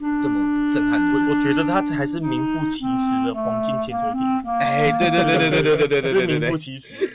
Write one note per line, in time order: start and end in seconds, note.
0.00 2.20 D4
2.20 2.75 D#4
2.79 3.32 C4
3.32 3.87 A3
3.87 4.13 A#3
4.13 4.41 C4
4.43 5.54 A#3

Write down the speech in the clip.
这么震撼人，我我觉得他还是名副其实的黄金潜水艇。哎，对对对对对对对对对对名副其实，